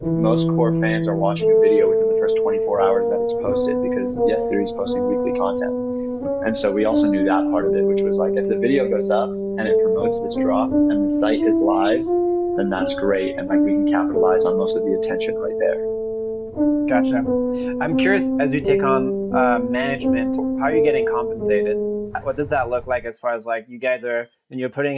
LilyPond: \new Staff \with { instrumentName = "tuba" } { \time 4/4 \tempo 4 = 87 e2 a2 | ais4 b4 ais4 b4~ | b4 cis'4 d'4 g4~ | g2 a8 ais8 c'8 d'8~ |
d'8 e'4 f'4 cis'4 d'8~ | d'8 a2.~ a8 | d'8 c'8 b4 c'4 g4 | b4 c'4 a4 gis4 | }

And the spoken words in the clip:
most core fans are watching a video within the first 24 hours that it's posted because Yes Theory is posting weekly content. And so we also knew that part of it, which was like if the video goes up and it promotes this drop and the site is live, then that's great. And like we can capitalize on most of the attention right there. Gotcha. I'm curious as you take on uh, management, how are you getting compensated? What does that look like as far as like you guys are and you're putting